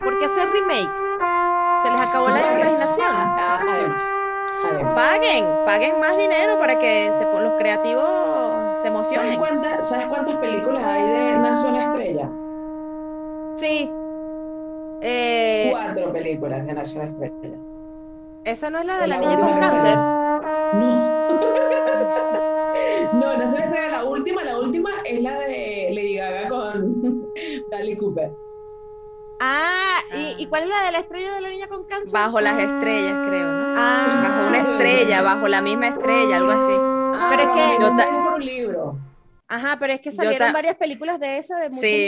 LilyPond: \new Staff \with { instrumentName = "trombone" } { \time 4/4 \tempo 4 = 50 g'4 f'4 dis'8 f'8 g'4 | dis'1~ | dis'4 d'4 dis'2~ | dis'1 |
d'4 dis'2. | gis'1~ | gis'2. cis'4~ | cis'2 c'4 f'4 | }